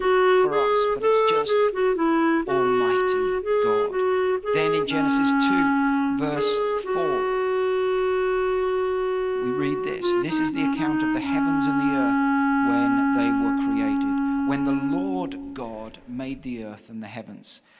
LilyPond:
\new Staff \with { instrumentName = "clarinet" } { \time 4/4 \tempo 4 = 123 fis'4 gis'4 a'4 gis'8 fis'8 | e'4 fis'2 gis'4 | fis'4 gis'4 cis'2~ | cis'4 gis'4 fis'2~ |
fis'1~ | fis'8 f'8 dis'8 cis'8 dis'4 cis'4~ | cis'1~ | cis'1 | }